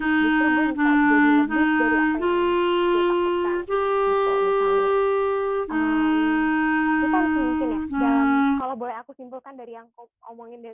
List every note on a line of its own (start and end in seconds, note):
0.00 0.73 D#4
0.75 1.47 D4
1.47 2.18 D#4
2.18 3.64 F4
3.67 5.68 G4
5.68 7.87 D#4
7.88 8.60 C#4